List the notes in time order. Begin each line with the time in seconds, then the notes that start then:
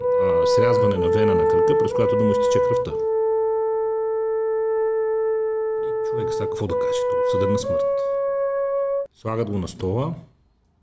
0.00 B4
0.95 A4
1.90 B4
2.88 A4
6.68 B4
7.62 C#5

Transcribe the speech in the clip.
а, срязване на вена на кръка, през която да му изтече кръвта. Човек сега какво да каже? Той е осъден на смърт. Слагат го на стола,